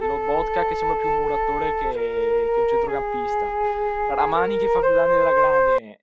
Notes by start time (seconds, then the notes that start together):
0.00 A4
1.95 A#4
2.88 G#4
4.34 A#4
4.82 C5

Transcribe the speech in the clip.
lo Lobotka che sembra più un muratore che, che un centrocampista, Ramani che fa più danni della grandine,